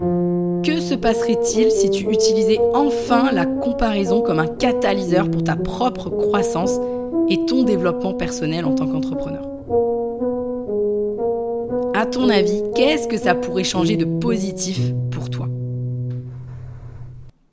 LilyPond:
\new Staff \with { instrumentName = "tuba" } { \time 4/4 \tempo 4 = 118 f2 ais4 a8 g8 | a4 ais4 c'4 cis'4 | ais4 b4 e4 fis4 | gis8 ais8 b4 e'4 b4~ |
b4 c'4 cis'4 ais4 | b4 gis4 ais4 b4 | gis4 ais4 b4 e4 | fis4 b,2. | }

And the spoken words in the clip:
que se passerait-il si tu utilisais enfin la comparaison comme un catalyseur pour ta propre croissance et ton développement personnel en tant qu'entrepreneur? À ton avis, qu'est-ce que ça pourrait changer de positif pour toi?